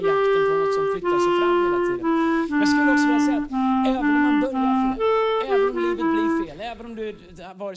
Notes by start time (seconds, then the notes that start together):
0.00 G4
1.01 F4
1.99 E4
2.47 D4
3.49 C4
3.97 D4
4.50 C4
4.96 A4
5.47 G4
5.72 F4
5.96 E4